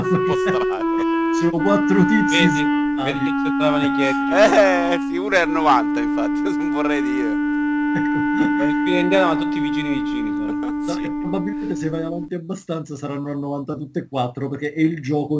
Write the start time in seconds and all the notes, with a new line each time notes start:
0.00 F#4
0.76 E4
1.54 D4
3.07 C#4
5.39 D4